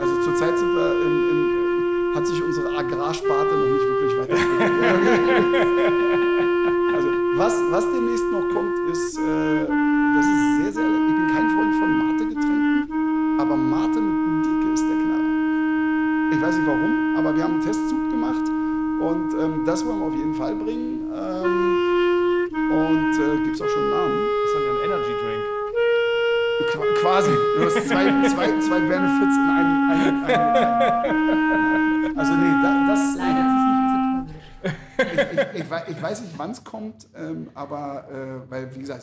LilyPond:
\new Staff \with { instrumentName = "clarinet" } { \time 4/4 \tempo 4 = 56 f'2. g'4 | f'1~ | f'8 dis'8 d'4 dis'4. d'8 | dis'1~ |
dis'1 | f'4 dis'4 gis'2 | ais'4 gis'4 cis'8 dis'8 cis'4~ | cis'16 ais8. dis'4 cis'4 c'4 | }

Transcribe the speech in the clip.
Also zurzeit sind wir im, im, äh, hat sich unsere Agrarsparte noch nicht wirklich weiterentwickelt. also was, was demnächst noch kommt, ist, äh, das ist sehr, sehr lecker. Ich bin kein Freund von Mate-Getränken, aber Mate mit Budike ist der Knaller. Ich weiß nicht warum, aber wir haben einen Testsud gemacht und ähm, das wollen wir auf jeden Fall bringen. Ähm, und äh, gibt es auch schon einen Namen. Das ist dann ja ein Energy Drink. Quasi. Du hast zwei, zwei, zwei Benefits in einem, einem, einem Getränk. Ja. Also nee, da, das... Leider ist es nicht isotonisch. Ich, ich, ich, ich weiß nicht, wann es kommt, ähm, aber äh, weil, wie gesagt,